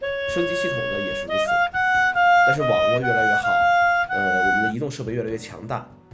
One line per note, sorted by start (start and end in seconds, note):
0.01 1.28 C#5
1.28 1.46 D#5
1.46 1.68 F5
1.73 2.14 F#5
2.14 2.56 F5
2.57 3.00 D#5
3.01 3.42 F#5
3.42 4.07 F5
4.08 4.72 F#5